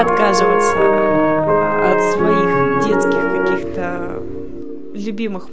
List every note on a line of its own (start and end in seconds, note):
0.00 0.35 A#3
0.00 0.76 F4
0.00 1.43 C#5
0.07 1.45 A#4
0.35 0.70 G#3
0.76 1.10 G3
0.76 2.16 D#4
1.10 1.46 D#3
1.45 1.82 G#3
1.45 3.24 G#4
1.45 2.17 C5
1.82 2.17 F#3
2.16 2.53 F3
2.16 3.59 C#4
2.16 2.88 C#5
2.53 2.88 C#3
2.88 3.60 F#3
2.88 3.62 A#4
3.26 3.62 F#4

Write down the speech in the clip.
отказываться от своих детских каких-то любимых